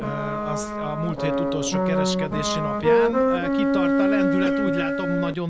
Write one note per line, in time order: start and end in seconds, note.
0.00 1.13 G#3
1.16 1.70 C#3
1.70 2.27 F#3
2.31 2.82 G#3
2.82 3.10 A#3
3.11 3.39 C4
3.41 5.34 C#4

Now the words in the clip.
az a múlt hét utolsó kereskedési napján. Kitart a lendület? Úgy látom, nagyon